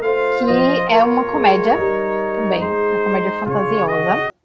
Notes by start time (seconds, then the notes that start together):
0.00 A3 F4 C5 F5
0.47 F3 D#5
0.89 A#3 A#4 C#5
1.32 G#3
1.72 G3 D#4
2.59 G#3 G#4 C5
3.44 C#3 F4 C#5
3.87 F#4 D#5